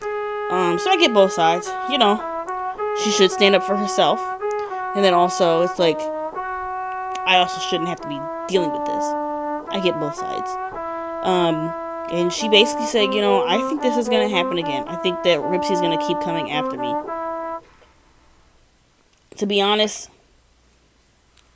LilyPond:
\new Staff \with { instrumentName = "trombone" } { \time 4/4 \tempo 4 = 109 gis'2. fis'4 | e'8 fis'8 gis'4 fis'2 | gis'8 fis'2 dis'4 fis'8~ | fis'2~ fis'8 e'4 d'8~ |
d'4. e'4 fis'4 e'8~ | e'2~ e'8 d'4 c'8 | b8 c'8 d'8 b8 c'8 d'8 e'4 | d'2 c'8 d'8 e'4 | }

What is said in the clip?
Um, so I get both sides, you know. She should stand up for herself. And then also it's like I also shouldn't have to be dealing with this. I get both sides. Um, and she basically said, you know, I think this is going to happen again. I think that Ripsi's going to keep coming after me. To be honest,